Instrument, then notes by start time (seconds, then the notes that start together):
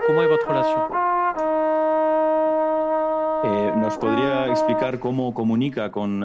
trombone
0.00 A#4
0.46 D#4
0.92 F4
1.35 D#4
4.03 C#4
4.46 D#4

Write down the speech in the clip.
comment est votre relation? Eh, ¿Nos podría explicar cómo comunica con